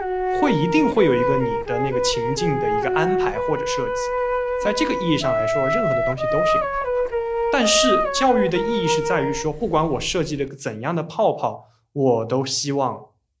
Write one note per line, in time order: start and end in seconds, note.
0.00 0.46 F#4
0.46 0.93 A#4
0.96 1.39 B4
1.39 1.63 A#4
1.66 1.89 G#4
1.90 2.12 B4
2.12 2.36 A#4
2.36 2.81 G#4
2.81 3.29 F#4
3.33 5.20 B4
5.20 6.15 E5
6.17 6.61 D#5
6.61 6.84 C#5
6.84 7.08 B4
7.10 7.58 A#4
7.59 8.04 D#5
8.04 8.26 C#5
8.26 8.50 B4
8.53 9.48 A#4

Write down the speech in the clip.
会一定会有一个你的那个情境的一个安排或者设计，在这个意义上来说，任何的东西都是一个泡泡。但是教育的意义是在于说，不管我设计了个怎样的泡泡，我都希望